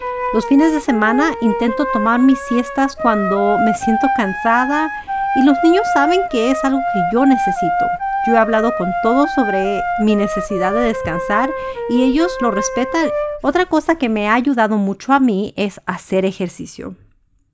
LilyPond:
\new Staff \with { instrumentName = "flute" } { \time 4/4 \tempo 4 = 143 b'4 ais'4 gis'4 ais'4 | c''4 cis''2 dis''4 | f''4 g''4 gis''2 | g''4 f''2 dis''4 |
f''4 g''4 f''4 g''4 | dis''4 f''4 g''4 f''4 | dis''4 d''4 c''2 | ais'4 c''2 d''4 | }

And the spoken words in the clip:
Los fines de semana intento tomar mis siestas cuando me siento cansada y los niños saben que es algo que yo necesito. Yo he hablado con todos sobre mi necesidad de descansar y ellos lo respetan. Otra cosa que me ha ayudado mucho a mí es hacer ejercicio.